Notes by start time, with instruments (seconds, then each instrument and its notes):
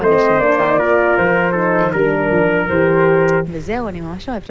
0.00 tuba A3, horn C4, trumpet C5, flute D#5
0.38 tuba A#3, horn D4, flute D5
0.59 horn D#4
0.77 horn F4, trumpet A#4
1.17 tuba F3, flute C5
1.52 horn D#4, trumpet A4
1.92 tuba G3, horn D4, trumpet A#4, flute A#4
2.30 tuba F3
2.68 tuba E3, horn G4, flute C5